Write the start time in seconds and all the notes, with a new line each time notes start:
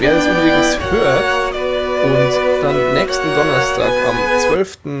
0.00 B3 D4 D5 G5
0.38 E4
0.78 A#3 F#4 C#5 F#5
1.51 B3 B4 D5
2.68 E5
3.04 A#3 C#5 F#5
3.79 B3 B4 G#5
4.19 G#4